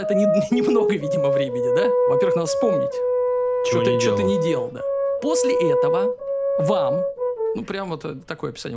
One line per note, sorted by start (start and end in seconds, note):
0.00 0.48 D#5
0.50 0.99 G#4
0.99 1.47 C#5
1.47 2.43 B4
2.43 2.91 C#5
2.91 4.72 B4
4.76 5.20 C#5
5.20 6.17 B4
6.18 7.15 C#5
7.16 7.36 B4
7.36 7.60 A4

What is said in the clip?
это не- немного, видимо, времени, да? Во-первых, надо вспомнить, Чего что, не ты, что ты не делал, да. После этого вам, ну, прям вот э, такое описание,